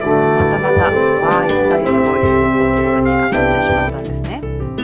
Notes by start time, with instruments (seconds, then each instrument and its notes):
0.00 tuba D3, trombone A3, horn F#4, trumpet D5
0.59 tuba G3, trombone B3, horn G4
0.90 tuba A3, trombone C4
1.22 tuba B3, trombone D4
1.51 tuba G3, trombone B3
1.82 trombone C4, tuba C4, trumpet E5
3.04 trumpet F5
3.31 tuba B3, trombone D4, trumpet G5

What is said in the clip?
またまたわあやっぱりすごいと思うところに当たってしまったんですね。